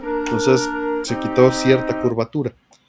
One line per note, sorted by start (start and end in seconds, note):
0.00 1.05 A#3
0.00 1.05 D4
0.00 1.05 A#4
0.00 1.07 A#4
1.05 2.11 C4
1.05 2.11 D#4
1.05 2.11 G4
1.05 2.11 D#5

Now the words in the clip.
Entonces, se quitó cierta curvatura